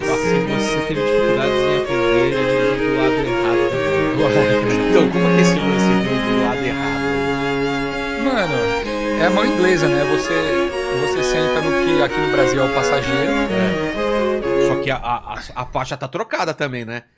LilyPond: <<
  \new Staff \with { instrumentName = "violin" } { \time 4/4 \tempo 4 = 129 ais'4 dis''4 c''4 dis''4 | cis''4 c''4 ais'4 cis''4~ | cis''4 c''4 gis'4 cis''4 | dis''2 f''2~ |
f''2 g''4 gis''4~ | gis''2. ais''4 | gis''2 fis''4 f''4 | fis''8 f''8 dis''2 cis''4 | }
  \new Staff \with { instrumentName = "violin" } { \time 4/4 g'8 gis'8 ais'4 gis'4 c''4 | ais'4 gis'4. g'16 a'16 ais'8 gis'8 | g'4 gis'4 dis'4 gis'4 | ais'4 gis'2.~ |
gis'2 ais'4 c''4~ | c''4 cis''2. | dis''4 cis''8 b'8 ais'8 c''8 cis''4~ | cis''2 c''4 gis'4 | }
  \new Staff \with { instrumentName = "viola" } { \time 4/4 dis'2~ dis'8 f'8 fis'4 | f'4 dis'2 f'4 | dis'2 c'4 cis'4~ | cis'4 c'4 cis'2~ |
cis'2. dis'4~ | dis'4 f'8 fis'8 gis'8 f'8 fis'4~ | fis'4 f'4 fis'4 gis'4 | cis'4 ais'4 gis'8 fis'8 f'4 | }
  \new Staff \with { instrumentName = "cello" } { \time 4/4 dis8 f8 g8 dis8 gis2 | ais4 c'8 cis'8 dis'4 ais4 | dis4 gis4. fis8 f4 | fis4 gis4 cis2~ |
cis4 cis'4 ais4 gis4~ | gis4 cis'8 dis'8 f'8 cis'8 ais4 | b4 cis'4 dis'4 cis'8 b8 | ais8 gis8 fis8 dis8 gis4 cis4 | }
>>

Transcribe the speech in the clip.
se você teve dificuldades em aprender a dirigir do lado errado da rua. Então, como é que é esse lance do, do lado errado aí? Mano, é a mão inglesa, né? Você, você senta no que aqui no Brasil é o passageiro. É. Só que a, a, a- faixa tá trocada também, né?